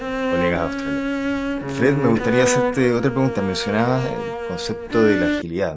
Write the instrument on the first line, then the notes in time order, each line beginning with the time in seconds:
cello
0.00 C4
0.56 C#4
1.61 C#3
2.19 B3
2.73 A#3
4.90 D4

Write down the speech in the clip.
colegas australianos. Fred, me gustaría hacerte otra pregunta. Mencionabas el concepto de la agilidad.